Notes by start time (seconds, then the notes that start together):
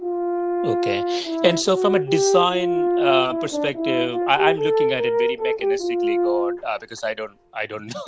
0.00 F4
1.23 E4
1.65 F#4
2.06 G4
2.49 F4
3.28 E4
3.51 D4
3.74 E4
4.11 F4
4.36 G4
4.57 A4
4.96 A#4
5.38 A4
5.60 G4
5.79 F4